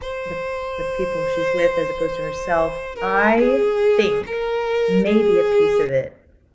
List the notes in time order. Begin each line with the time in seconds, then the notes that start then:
0.01 C5
2.95 A#4
3.39 G#4
4.26 A#4
5.05 G#4